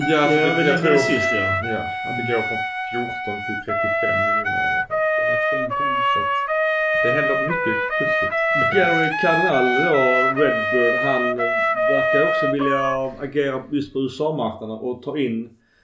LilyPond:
\new Staff \with { instrumentName = "trumpet" } { \time 4/4 \tempo 4 = 148 fis''2 e''2 | fis''1~ | fis''4 e''2 fis''4 | dis''2 cis''2 |
dis''2~ dis''8 b'4 dis''8~ | dis''8 e''4 fis''4 gis''4 fis''8~ | fis''8 e''4 dis''2~ dis''8 | e''4 dis''2 cis''4 | }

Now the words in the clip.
Ja, alltså, jag vet jag inte tror... sist ja. Ja, att det går från 14 till 35 miljoner i alla fall. Det är rätt fina pengar. Så att det händer mycket positivt. Gary Cardinal då, Redbird, han verkar också vilja agera just på USA-marknaden och ta in...